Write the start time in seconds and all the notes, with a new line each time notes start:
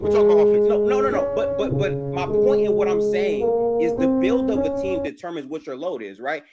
0.02 G#3
1.11 C#4
1.70 C#3
2.28 G#3
3.40 A#3
3.97 C4
4.54 C#4